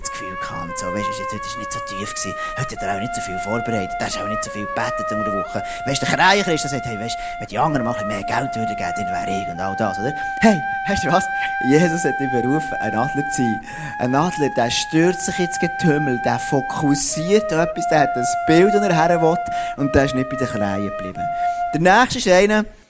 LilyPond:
\new Staff \with { instrumentName = "flute" } { \time 4/4 \tempo 4 = 88 cis''4 c''4 cis''4 dis''4 | f''2 dis''8 cis''8 dis''4 | f''2. dis''4 | f''2 g''2~ |
g''1 | gis''2 g''2~ | g''4 dis''4 f''2~ | f''4 dis''2 f''4 | }